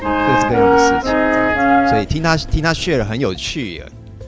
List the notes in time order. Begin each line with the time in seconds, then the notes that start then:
0.00 G#3 D#4 C5 G#5
0.49 A#3 C#4 A#4 F#5
1.01 C4 D#4 G#4 D#5
1.53 C#4 F5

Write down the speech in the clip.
各式各样的事情，这样子。所以听她听她 share 很有趣。